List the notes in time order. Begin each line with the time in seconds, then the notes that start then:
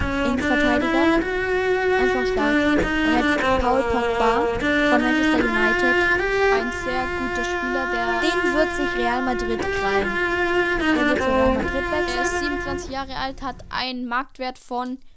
0.00 C#4
0.40 D4
0.80 E4
1.21 F#4
2.38 D4
2.83 D#4
3.19 D4
3.41 C4
3.60 A#3
4.60 D4
5.00 D#4
5.41 F4
6.19 G4
6.59 F4
9.62 G4
10.02 F4
10.80 D#4
10.96 D4
11.19 C4
11.62 F4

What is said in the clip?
Innenverteidiger. Einfach stark. Und jetzt Paul Pogba von Manchester United. Ein sehr guter Spieler, der Den wird sich Real Madrid krallen. Der wird zu Real Madrid er wechseln. ist 27 Jahre alt, hat einen Marktwert von